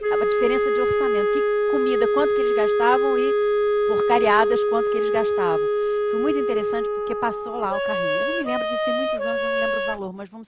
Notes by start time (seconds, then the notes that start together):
0.00 G#4
7.69 C#5
8.44 D#5
9.19 C#5